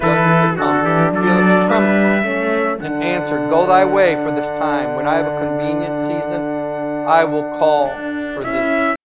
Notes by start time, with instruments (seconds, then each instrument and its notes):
0.00 cello E3, horn E4, trumpet A4 B4
0.56 cello D3, horn D4, trumpet F#4 A4
0.83 cello E3, trumpet G4
1.11 cello F#3, trumpet A4 D5
1.67 cello G3, trumpet B4 E5
2.22 cello A3, horn C#4, trumpet A4
2.79 cello D3, horn D4, trumpet F#5
7.85 cello D4
8.41 cello C#4, horn E4, trumpet E5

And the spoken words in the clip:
judgment to come. Felix trembled and answered, Go thy way for this time. When I have a convenient season, I will call for thee.